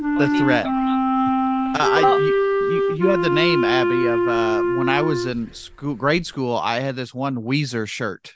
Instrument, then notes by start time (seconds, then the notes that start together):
clarinet
0.00 D4
0.62 C4
1.81 G4
2.97 F4